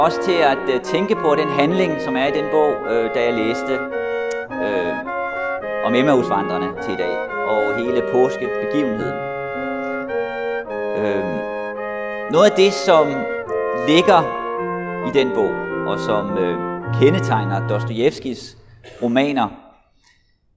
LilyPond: <<
  \new Staff \with { instrumentName = "trumpet" } { \time 4/4 \tempo 4 = 107 ais'4. c''8 cis''4 dis''4~ | dis''4 f''2 fis''4 | gis''4 f''4 dis''4 cis''4 | fis''4 f''4 dis''2 |
f''2 g''4 gis''4~ | gis''4 dis''4 f''2 | dis''4 cis''4 c''4 ais'4~ | ais'4 a'4 ais'2 | }
  \new Staff \with { instrumentName = "horn" } { \time 4/4 f'4 fis'4 gis'4. ais'8 | c''4 cis''2. | dis''4 cis''4 c''4 gis'4 | ais'8 c''8 cis''2 c''4 |
cis''2. c''4~ | c''2 cis''2 | c''4. ais'4 a'8 g'4~ | g'4 f'2. | }
  \new Staff \with { instrumentName = "trombone" } { \time 4/4 cis'4. dis'8 f'4 dis'4 | gis'2. ais'4 | dis'4 f'8 fis'8 gis'2 | cis'8 dis'8 f'8 cis'8 ais'4 gis'4~ |
gis'2 ais'4 dis'4~ | dis'4 gis'2 ais'4 | f'2~ f'8. dis'16 d'4 | c'2 cis'2 | }
  \new Staff \with { instrumentName = "tuba" } { \time 4/4 ais8 gis8 fis4 f4 c'4 | gis4 cis'4 c'4 ais4 | c'4 cis'4 gis4 f4 | ais4 gis4 g4 gis4 |
cis4 c'4 ais4 gis4~ | gis2 cis'4 ais4 | a4 ais4 f4 g8 f8 | e4 f4 ais,2 | }
>>